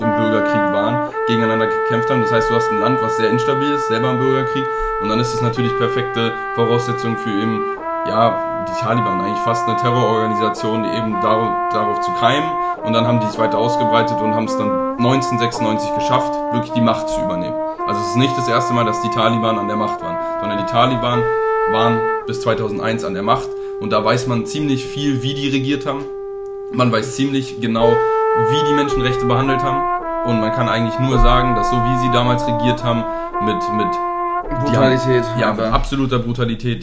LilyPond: \new Staff \with { instrumentName = "trombone" } { \time 4/4 \tempo 4 = 54 d'4 a'2.~ | a'4 g'2 e'4 | f'4. e'8 f'4. dis'8 | d'4 c'8 f'8 d'4 dis'4 |
f'2 e'4 a'4 | g'1~ | g'4 a'4 g'8 f'8 e'4 | f'4 d'8 e'8 f'4 e'4 | }